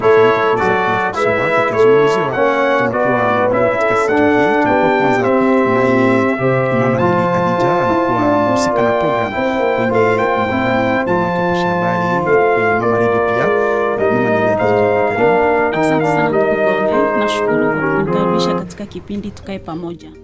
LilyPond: <<
  \new Staff \with { instrumentName = "trumpet" } { \time 4/4 \tempo 4 = 103 cis''4 d''4 e''4 cis''4 | fis''4 d''4 e''4 fis''4 | g''4 e''2. | a''2. g''4~ |
g''4 f''8 g''4. a''4~ | a''4 f''4 d''2 | dis''4 f''2 g''8 f''8 | dis''4 c''4 ais'4 gis'4 | }
  \new Staff \with { instrumentName = "horn" } { \time 4/4 a'2 b'4 a'4 | cis''4 b'4. a'4. | g'2. c''4~ | c''2 d''2 |
c''1~ | c''2 ais'2~ | ais'4 c''4 ais'2~ | ais'4. gis'4 g'8 f'4 | }
  \new Staff \with { instrumentName = "trombone" } { \time 4/4 e'4 fis'4 e'2 | cis'4 fis'4 e'4 d'4~ | d'4 c'2 g'4 | f'1 |
e'4 f'4 e'4 f'4~ | f'1 | dis'2 d'4 dis'8 d'8 | dis'2~ dis'8 cis'8 c'4 | }
  \new Staff \with { instrumentName = "tuba" } { \time 4/4 a4 fis4 gis4 a4 | ais4 b4 cis'4 d'4 | b4 c'2 c4 | f4 f'8 e'8 d'8 c'8 ais4 |
c'8 ais8 a8 ais8 c'4 f4~ | f4 a4 ais4 gis4 | g4 gis4 ais4 dis4 | g4 gis4 dis4 f4 | }
>>